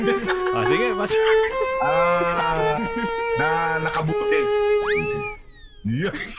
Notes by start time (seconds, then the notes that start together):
0.00 G4
0.24 F#4
1.09 A4
1.50 C5
2.34 A#4
2.56 A4
2.76 A#4
4.07 G#4